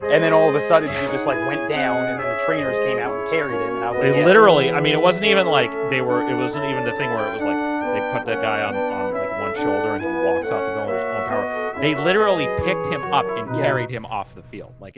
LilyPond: <<
  \new Staff \with { instrumentName = "trumpet" } { \time 4/4 \tempo 4 = 138 dis''2 e''8 fis''8 gis''4 | fis''4 e''4 dis''4 cis''4~ | cis''4 dis''4 e''2~ | e''2 fis''4 a''4~ |
a''8 g''8 fis''4 g''4 fis''4 | g''8 fis''8 e''4 fis''4 gis''4 | fis''4 e''4 dis''4 e''4 | dis''4 cis''2 b'4 | }
  \new Staff \with { instrumentName = "horn" } { \time 4/4 c''2 cis''4 b'8 cis''8 | dis''4 cis''4 c''4 gis'4 | fis'2 gis'2 | a'1~ |
a'2 b'4 cis''4 | b'4. a'4. b'4 | cis''2 b'8 a'8 gis'8 ais'8 | b'2 ais'4 fis'4 | }
  \new Staff \with { instrumentName = "trombone" } { \time 4/4 gis'1~ | gis'2. e'4 | cis'4 b2. | cis'2 d'4 e'8 d'8 |
e'4 d'2 cis'4 | d'4 e'4 d'4 b4 | cis'4 fis'2 e'8 fis'8 | gis'2 fis'8 e'8 dis'4 | }
  \new Staff \with { instrumentName = "tuba" } { \time 4/4 gis2 cis'8 dis'8 e'4 | c'4 cis'4 gis4 cis'4 | ais4 b4 e2 | a2 d'4 cis'4~ |
cis'4 d'4 b4 ais4 | b4 cis'4 d'4 e'4 | a4 ais4 b4 cis'4 | gis8 fis8 e8 cis8 fis4 b,4 | }
>>